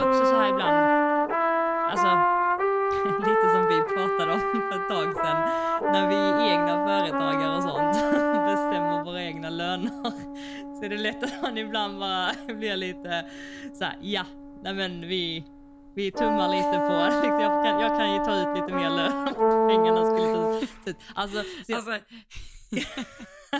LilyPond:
\new Staff \with { instrumentName = "trombone" } { \time 4/4 \tempo 4 = 93 c'4 d'4 e'4 f'4 | g'4 a'4 g'2 | e'4 d'2 cis'4 | d'2 cis'2~ |
cis'1~ | cis'1~ | cis'4 d'2.~ | d'4 cis'4 a2 | }